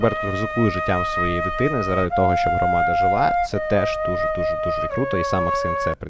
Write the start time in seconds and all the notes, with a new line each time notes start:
0.00 D#5
2.09 F5
3.51 D#5
4.90 C#5